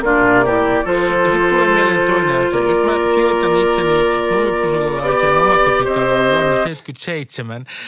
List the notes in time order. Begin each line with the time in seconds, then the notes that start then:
0.00 A#3 D4 F4 D5
0.44 E4 G4
0.84 F3 F4 A4 C5
2.51 A#3 A#4 D5
5.00 B3 G4 D5
5.84 C4 C5 D#5